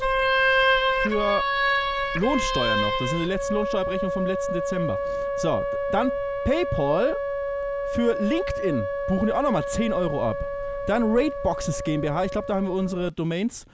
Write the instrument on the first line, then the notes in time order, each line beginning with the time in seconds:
oboe
0.00 C5
1.10 C#5
2.22 C5
3.27 C#5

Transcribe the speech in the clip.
für Lohnsteuer noch. Das sind die letzten Lohnsteuerabrechnungen vom letzten Dezember. So, dann PayPal für LinkedIn. Buchen die auch nochmal 10 Euro ab. Dann Rateboxes GmbH, ich glaube, da haben wir unsere Domains.